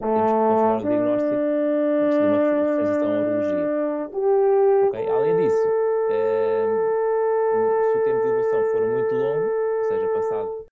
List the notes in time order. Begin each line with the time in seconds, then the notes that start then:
0.01 A3
0.82 D4
4.12 G4
4.95 A4